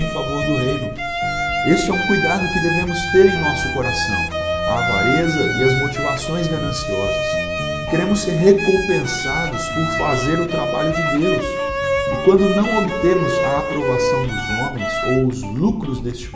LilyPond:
\new Staff \with { instrumentName = "violin" } { \time 4/4 \tempo 4 = 126 dis''2 f''2 | g''4 gis''4 g''2 | gis''4 dis''4 f''4 fis''4~ | fis''8 e''8 dis''2.~ |
dis''2 gis''4 fis''4 | e''2 dis''4 e''8 dis''8 | cis''2 dis''8 e''8 cis''4~ | cis''4 b'4 fis''4 e''4 | }